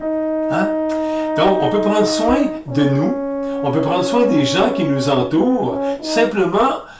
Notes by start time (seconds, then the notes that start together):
0.00 D#4
2.67 C#4
5.35 B3
5.64 C#4
5.99 D#4